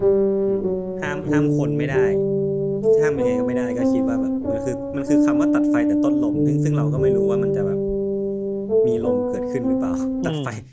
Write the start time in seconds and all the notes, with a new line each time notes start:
0.00 G3
0.62 F#3
1.26 D3
1.92 G3
2.82 A3
3.17 B3
3.78 C4
4.44 C#4
5.06 D4
6.32 D3
6.96 G3
8.68 A3
9.03 B3
9.63 C4